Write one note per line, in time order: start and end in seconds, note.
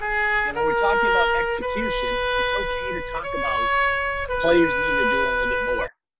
0.00 0.54 G#4
0.55 1.61 A#4
1.61 3.21 B4
3.22 4.28 C#5
4.28 5.88 B4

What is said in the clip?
And when we're talking about execution, it's okay to talk about players need to do a little bit more.